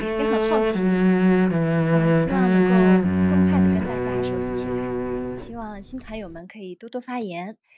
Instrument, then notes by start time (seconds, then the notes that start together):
cello
0.00 A3
0.74 F#3
1.50 E3
2.30 F#3
3.03 F#2
3.84 B2